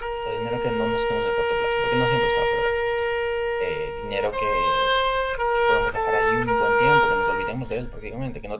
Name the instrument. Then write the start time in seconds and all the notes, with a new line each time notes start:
oboe
0.00 A#4
4.31 C5
5.38 A#4
5.93 A4
6.46 A#4